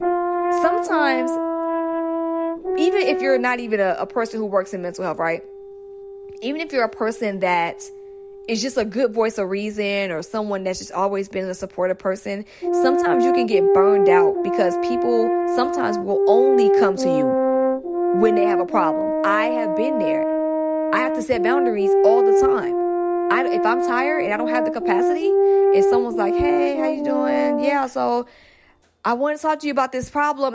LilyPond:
\new Staff \with { instrumentName = "horn" } { \time 4/4 \tempo 4 = 69 f'4 e'2 fis'4 | g'1~ | g'1~ | g'2~ g'8 f'4 g'8~ |
g'8 f'2 g'4 c'8~ | c'8 f'4 dis'2~ dis'8~ | dis'8 f'8 g'4 f'2 | dis'8 f'8 g'4 f'8. dis'16 d'4 | }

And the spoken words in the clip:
Sometimes even if you're not even a, a person who works in mental health, right? Even if you're a person that is just a good voice of reason or someone that's just always been a supportive person, sometimes you can get burned out because people sometimes will only come to you when they have a problem. I have been there. I have to set boundaries all the time. I, if I'm tired and I don't have the capacity and someone's like, Hey, how you doing? Yeah. So I want to talk to you about this problem.